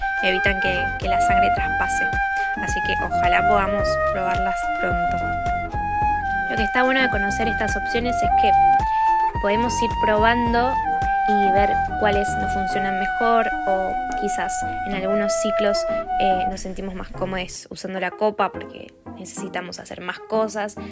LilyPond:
\new Staff \with { instrumentName = "flute" } { \time 4/4 \tempo 4 = 116 g''2 f''4 g''4~ | g''4 gis''4 f''4 dis''4 | f''2. gis''4 | g''2.~ g''8 f''8 |
g''4 a''4 ais''2~ | ais''8 a''8 g''2 fis''4~ | fis''1~ | fis''4 e''2 fis''4 | }